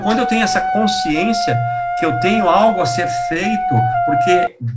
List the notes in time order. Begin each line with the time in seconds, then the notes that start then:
0.00 F#5
1.13 F5
3.39 F#5
3.93 F5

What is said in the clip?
quando eu tenho essa consciência que eu tenho algo a ser feito, porque